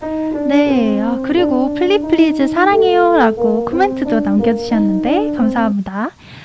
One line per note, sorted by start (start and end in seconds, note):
0.01 0.33 D#4
0.33 0.67 D4
0.68 1.35 C4
1.38 2.03 D4
2.03 2.70 D#4
2.70 3.37 A3
3.37 3.70 A#3
3.71 4.05 C4
4.05 4.39 D4
4.39 4.70 A#3
4.70 5.04 D#4
5.04 5.37 D4
5.37 5.71 C4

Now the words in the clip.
네, 아, 그리고 플리플리즈 사랑해요 라고 코멘트도 남겨주셨는데 감사합니다.